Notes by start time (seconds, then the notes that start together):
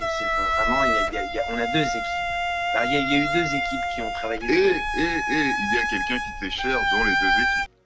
0.00 E5
1.12 F5
4.40 G#5
6.58 G5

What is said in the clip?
vraiment, il y a, il y a- il y a- on a deux équipes. Alors, il y, a, il y a eu deux équipes qui ont travaillé. Et, et, et il y a quelqu'un qui t'est cher dans les deux équipes.